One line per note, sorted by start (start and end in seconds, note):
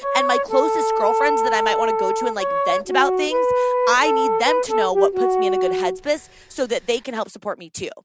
0.00 0.45 C#5
0.47 2.37 A4
2.37 2.82 C#5
2.84 3.29 F#4
3.29 3.97 B4
4.00 4.43 A4
4.43 4.65 B4
4.67 4.89 A4
4.90 5.10 G4
5.10 6.01 F#4